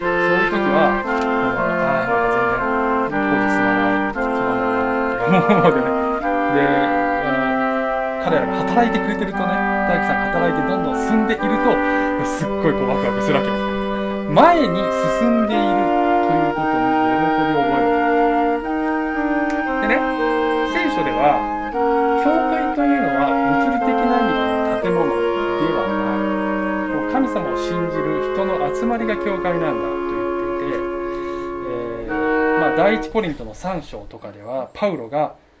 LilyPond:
<<
  \new Staff \with { instrumentName = "flute" } { \time 4/4 \tempo 4 = 58 c''2 d''8 c''8 ais'4 | c''4 d''8 dis''8 f''4 e''4 | d''1~ | d''2 dis''4 f''4 |
g''4 f''4 g''2 | gis''4 fis''4 f''4. dis''8 | cis''2 c''2 | cis''2. ais'4 | }
  \new Staff \with { instrumentName = "oboe" } { \time 4/4 a'8 g'8 f'2 g'4 | f'2 g'2 | a'4 g'4. fis'8 g'4 | b'2 c''4 ais'4~ |
ais'2. c''4~ | c''4 ais'4 gis'8 ais'8 c''4 | ais'2 gis'2~ | gis'2. fis'4 | }
  \new Staff \with { instrumentName = "clarinet" } { \time 4/4 f'4 c'8 a8 ais8 c'8 d'4 | c'4 ais8 c'8 d'4 c'4~ | c'4 b4 c'4 d'4 | g'2. f'4 |
dis'4 d'4 dis'2~ | dis'4 cis'8 dis'8 cis'4 c'4 | f'4 dis'4. f'8 fis'4 | f'2. dis'4 | }
  \new Staff \with { instrumentName = "bassoon" } { \time 4/4 f8 g8 a8 f8 ais8 a8 g4 | a4 ais4 b4 c'4 | fis4 g4 a4 b4 | g2 c'4 d'4 |
dis'4 ais4 dis'8 d'8 c'8 ais8 | gis4 ais8 c'8 cis'4 a4 | ais8 gis8 g4 gis2 | cis2. dis4 | }
>>